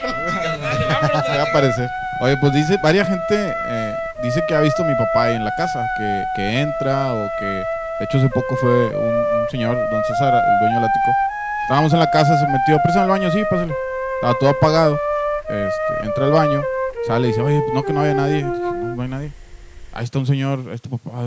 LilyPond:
\new Staff \with { instrumentName = "flute" } { \time 4/4 \tempo 4 = 101 e''4 dis''4 e''4 fis''4~ | fis''4 e''2 dis''4 | e''4 fis''2 e''4~ | e''2 c''4 d''4 |
dis''4 f''4 g''4 gis''4 | f''4 g''8 f''8 dis''4 c''4~ | c''4 d''4 dis''4 d''4 | c''8 ais'8 a'4 g'4 f'4 | }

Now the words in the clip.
dale, vámonos. Va a chingada". aparecer. Oye, pues dice, varias gente eh, dice que ha visto a mi papá ahí en la casa, que, que entra o que, de hecho hace poco fue un, un señor, don César, el dueño del ático. Estábamos en la casa, se metió, presa en el baño, sí, pásale. Estaba todo apagado. Este, entra al baño, sale y dice, oye, pues no que no había nadie. Dije, no, no hay nadie. Ahí está un señor, es tu papá.